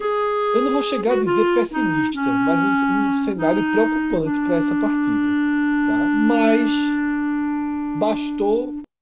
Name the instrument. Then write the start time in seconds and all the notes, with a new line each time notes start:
clarinet
0.00 G#4
1.06 F#4
1.24 F4
1.70 D#4
2.12 C#4
3.35 D#4
4.22 D4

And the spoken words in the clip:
eu não vou chegar a dizer pessimista, mas um, um cenário preocupante para essa partida. Tá? Mas bastou